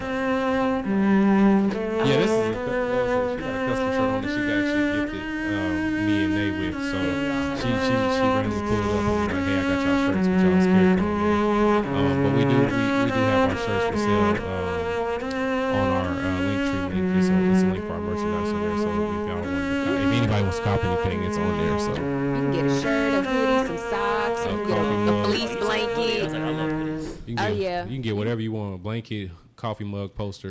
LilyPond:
\new Staff \with { instrumentName = "cello" } { \time 4/4 \tempo 4 = 71 c'4 g4 a4 b4 | c'4 d'4 dis'2 | cis'4 c'4 gis4 cis'4 | fis4 gis4 cis4 cis'8 c'8 |
ais8 gis8 ais4 c'4 cis'4 | fis4 gis2 cis'4 | ais4 gis4 cis4 cis'8 c'8 | ais4 gis4 ais4 dis4 | }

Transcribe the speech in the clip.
I was like, I was like, oh, I want to buy a, a Planet Man. Yeah, this is a. cu- I was say she got a custom shirt on that she got actually gifted um, me and Nay with. So Yeah, we all have She ours. she she randomly pulled up and was like, hey, I got y'all shirts with y'all's character on there. Um, but we do we we do have our shirts for sale um, on our uh, link tree link. It's a it's a link for our merchandise on there. So if y'all wanted to, co- if anybody wants to cop anything, it's on there. So You can get a shirt, a hoodie, some socks. You A can get a, coffee a mug. Oh, fleece you blanket, hoodie. I was like, I love hoodies. you can Oh, yeah. you can get whatever you want: a blanket, coffee mug, poster.